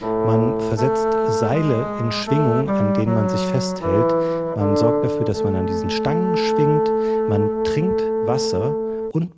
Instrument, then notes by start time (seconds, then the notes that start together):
bassoon
0.00 A2
0.76 A3
1.52 G#3
2.25 A3
2.66 G3
3.05 F#3
3.80 E3
4.57 D3
5.31 A3